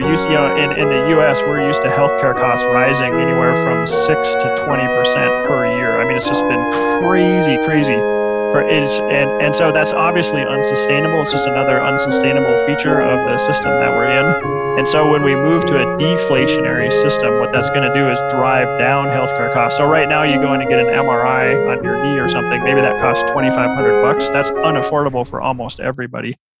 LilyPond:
<<
  \new Staff \with { instrumentName = "trumpet" } { \time 4/4 \tempo 4 = 77 fis''4 e''2 dis''4 | e''4 fis''4 dis''4 e''4 | gis''4 g''4 gis''2~ | gis''4. dis''4 f''4 fis''8~ |
fis''8 gis''4 f''4 cis''4.~ | cis''8 dis''2 f''4.~ | f''1 | gis''2 fis''4 e''8 dis''8 | }
  \new Staff \with { instrumentName = "horn" } { \time 4/4 ais'4 b'4 cis''4 b'4~ | b'4 cis''4 b'4. ais'8 | b'8 ais'4. c''2~ | c''2~ c''8 cis''4.~ |
cis''8 dis''8 c''8 cis''4 gis'4 cis''8~ | cis''4. c''4 cis''4.~ | cis''1~ | cis''4 c''8 cis''8 dis''8 c''8 gis'4 | }
  \new Staff \with { instrumentName = "trombone" } { \time 4/4 cis'4 gis'4 fis'2 | gis'4 fis'2 e'4 | f'4 dis'2.~ | dis'4. gis'2 ais'8~ |
ais'8 gis'2 f'4 gis'8~ | gis'8 ais'4 gis'2~ gis'8~ | gis'2~ gis'8 ais'4. | gis'4 fis'8 f'8 dis'8 gis'4 fis'8 | }
  \new Staff \with { instrumentName = "tuba" } { \time 4/4 fis4 gis4 ais4 b4 | e4 ais4 b4 cis'4 | d'4 dis'4 gis2~ | gis2~ gis8 cis'4 c'8 |
ais8 c'8 gis8 cis'4 cis4 fis8 | f8 fis8 dis8 gis4 cis4.~ | cis4. cis'8 c'8 ais4 gis8 | fis8 f8 gis8 ais8 c'8 gis8 cis'4 | }
>>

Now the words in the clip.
used, you know, in, in the US, we're used to healthcare costs rising anywhere from six to 20% per year. I mean, it's just wow. been crazy, crazy for is and and so that's obviously unsustainable. It's just another unsustainable feature of the system that we're in. And so when we move to a deflationary system, what that's going to do is drive down healthcare costs. So right now you go in and get an MRI on your knee or something, maybe that costs 2500 bucks. That's unaffordable for almost everybody.